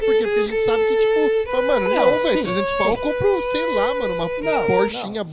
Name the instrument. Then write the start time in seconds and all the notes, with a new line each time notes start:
violin
0.00 A4
0.24 G#4
0.51 A4
1.45 B4
2.44 C#5
2.95 B4
4.41 A#4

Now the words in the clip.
Por quê? Porque a gente sabe que, tipo, fala, mano, Não, não, velho, sim, 300 pau sim. eu compro, sei lá, mano, uma Não, Porschinha não, sim.